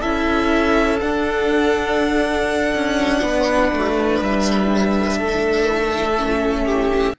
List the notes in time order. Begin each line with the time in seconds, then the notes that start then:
0.00 C#4 E4 A4 E5
0.99 D4 F#5
2.75 C#4
3.22 B3 B4
3.72 A3
4.20 G3 E5
5.17 A3 A4
6.17 C#4
6.65 G4